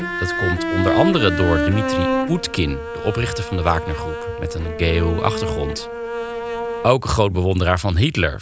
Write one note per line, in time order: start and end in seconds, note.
0.00 0.56 F4
0.56 1.13 E4
1.16 1.72 D4
1.72 2.28 C4
2.28 4.58 A#3
4.63 5.76 A3
5.76 6.87 A#3